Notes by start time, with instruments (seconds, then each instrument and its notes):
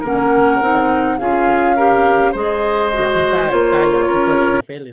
0.00 bassoon A#3, clarinet C#4, oboe A#4, flute F#5
0.61 bassoon C4, clarinet D#4
1.18 bassoon C#4, clarinet F4, oboe G#4, flute F5
1.76 clarinet G4, oboe A#4
2.31 bassoon G#3, clarinet G#4, oboe C5, flute D#5
2.93 clarinet F#4
3.49 bassoon A#3, clarinet F4, flute C#5
4.06 bassoon C#4, oboe A#4